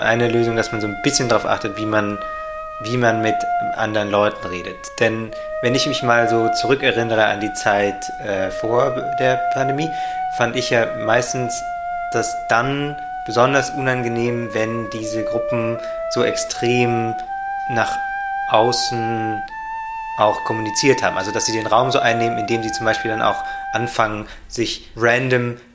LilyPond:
\new Staff \with { instrumentName = "flute" } { \time 4/4 \tempo 4 = 80 f''2 dis''2 | f''4 cis''2 dis''4 | f''4 fis''2 dis''4 | f''4 fis''4 dis''4 f''4~ |
f''4 fis''2 cis''4 | d''4 e''4 fis''4 g''4~ | g''2 a''2~ | a''4 f''4 g''2 | }